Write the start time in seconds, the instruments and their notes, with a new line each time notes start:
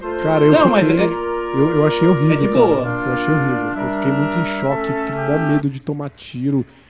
0.00 bassoon A3, clarinet F4, oboe C5, flute C5
0.96 bassoon A#3, oboe A#4, flute D5
2.80 bassoon A#2, clarinet D4, oboe F4
3.74 bassoon G3, oboe A#4, flute E5
4.67 bassoon A3, clarinet C#4, oboe A4
5.16 oboe G4